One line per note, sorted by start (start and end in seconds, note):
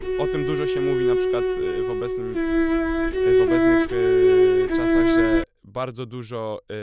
0.02 2.34 F#4
2.34 3.12 E4
3.13 3.47 F#4
3.47 3.86 E4
3.90 4.68 F#4
4.69 5.44 E4